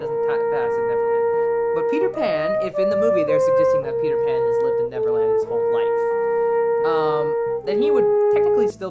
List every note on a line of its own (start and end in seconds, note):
0.00 2.13 A#4
2.13 2.68 D#5
2.73 3.27 D5
3.27 3.82 C5
3.82 4.91 A#4
4.92 5.46 A4
5.46 7.64 A#4
7.64 8.70 G#4